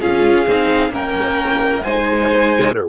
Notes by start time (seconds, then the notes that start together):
0.00 C#4 F4 G#4 F5
0.47 C4 D#4
0.90 A#3 C#4 A#4 G5
1.83 G#3 D#4 C5 G#5